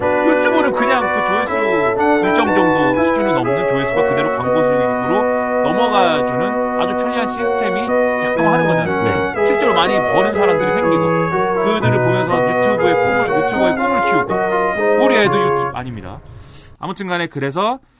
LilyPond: <<
  \new Staff \with { instrumentName = "trumpet" } { \time 4/4 \tempo 4 = 122 b'4. cis''8 d''4 e''4 | fis''8 g''8 a''4 gis''8 fis''8 e''4~ | e''4 dis''2.~ | dis''2. fis''4 |
dis''4 gis''4 fis''4 e''4 | dis''4 e''8 fis''8 cis''2 | b'4 dis''4 f''4 fis''4 | f''4 dis''2 cis''4 | }
  \new Staff \with { instrumentName = "horn" } { \time 4/4 fis'2 b'4 a'4~ | a'4 b'2 cis''4~ | cis''4 b'2.~ | b'2. cis''4 |
b'2 ais'4 b'8 cis''8 | dis''8 cis''8 b'2 ais'4 | fis'4 b'2 cis''8 dis''8 | cis''8 gis'8 ais'4 c''4 gis'4 | }
  \new Staff \with { instrumentName = "trombone" } { \time 4/4 d'4. e'8 fis'4 e'4 | d'8 e'8 fis'4 e'4 gis'4 | fis'1~ | fis'1~ |
fis'4 e'8 dis'8 cis'4 gis'4 | fis'4 gis'2 fis'8 e'8 | dis'4 fis'4 gis'4 fis'8 dis'8 | f'4 fis'8 f'8 dis'4 f'4 | }
  \new Staff \with { instrumentName = "tuba" } { \time 4/4 b2. cis'4 | d'4 dis'4 e'4 cis'4 | ais4 b2.~ | b2. ais4 |
b4 e4 fis4 gis8 ais8 | b8 ais8 gis8 fis8 e4 fis4 | b,4 b4 ais8 gis8 ais8 c'8 | cis'4 fis4 gis4 cis4 | }
>>